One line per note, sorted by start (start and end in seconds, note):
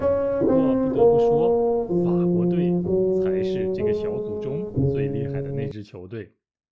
0.00 0.45 C#4
0.47 0.95 C4
0.97 1.89 A#3
1.89 2.84 F3
2.86 3.78 F#3
3.78 4.73 G#3
4.76 5.71 C#3